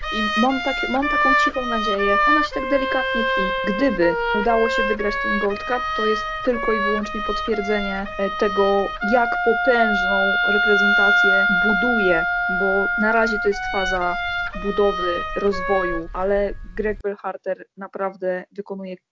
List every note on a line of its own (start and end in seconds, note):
0.02 0.48 D#5
0.48 0.98 F5
1.01 1.51 D5
1.53 1.97 D#5
1.97 2.48 D5
2.51 4.00 C5
4.00 4.47 A#4
4.47 4.97 C5
4.97 5.47 C#5
5.49 6.49 D#5
6.51 7.01 C#5
7.02 7.51 D#5
7.51 8.01 F5
8.05 9.00 D#5
9.00 13.50 F5
13.51 14.00 F#5
14.00 14.50 F5
14.52 15.50 D#5
15.50 16.00 C#5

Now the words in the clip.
I mam, tak, mam taką cichą nadzieję. Ona się tak delikatnie tli. Gdyby udało się wygrać ten Gold Cup, to jest tylko i wyłącznie potwierdzenie e, tego, jak potężną reprezentację buduje, bo na razie to jest faza budowy, rozwoju, ale Greg Belharter naprawdę wykonuje